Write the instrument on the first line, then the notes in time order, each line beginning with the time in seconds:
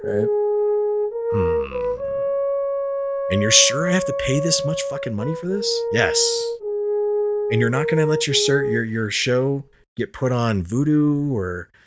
horn
0.00 G#4
1.11 A#4
1.71 B4
1.97 C#5
5.17 B4
5.49 A#4
6.60 G#4
7.72 A#4
8.27 G#4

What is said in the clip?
Right. Hmm. And you're sure I have to pay this much fucking money for this? Yes. And you're not going to let your sir your your show get put on Vudu or